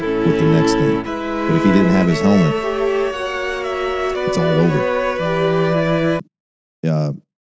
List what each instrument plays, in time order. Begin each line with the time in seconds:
0.00 cello A2, viola C#4, violin E4 A4
1.04 cello G#3, viola E4, violin B4 E5
2.09 cello A3, viola A4, violin C#5
2.62 viola G4
3.11 cello A#3, viola F#4, violin F#5
3.63 violin E5
4.14 cello B3, violin B4 D5
4.67 violin C#5
5.18 cello E3, viola G4, violin D5
5.73 viola E4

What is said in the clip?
with the next thing. But if he didn't have his helmet, it's all over. Uh,